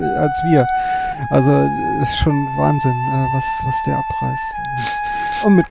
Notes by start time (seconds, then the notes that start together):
0.00 F#5
1.13 G#5
2.27 A5
4.52 G#5